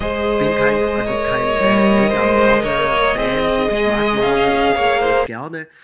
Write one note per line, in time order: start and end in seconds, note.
0.00 1.57 G#3
0.00 1.05 G#4
0.00 1.06 C5
0.00 4.20 D#5
1.06 3.15 A#4
1.06 2.09 C#5
1.60 2.12 G3
2.09 2.64 G#3
2.09 2.61 C5
2.63 3.16 A#3
2.63 3.16 C#5
3.15 3.68 C4
3.15 5.25 G#4
3.15 4.74 D#5
3.70 4.22 G#3
4.21 4.75 C#4
4.21 5.26 F5
4.75 5.26 A#3
4.75 5.00 C#5
5.00 5.26 C5